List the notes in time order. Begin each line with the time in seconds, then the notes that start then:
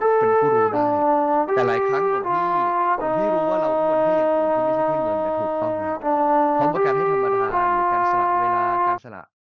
0.00 A4
0.72 D4
1.47 G4
2.23 F4
3.00 D#4
6.01 D4
6.74 G4
7.51 F4